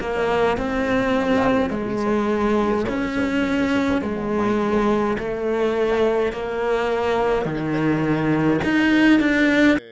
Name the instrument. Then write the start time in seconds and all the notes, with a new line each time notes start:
cello
0.00 A#3
0.57 C4
1.69 G#3
2.88 C#4
4.01 G#3
5.18 A3
6.32 A#3
7.45 D#3
8.64 D#4
9.20 D4